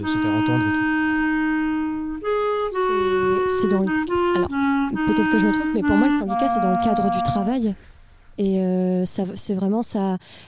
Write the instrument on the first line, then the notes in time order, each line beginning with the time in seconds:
clarinet
0.00 D#4
2.21 G#4
2.71 F#4
3.83 D#4
4.06 F4
4.47 C#4
4.92 D#4
5.78 D4
6.26 A#3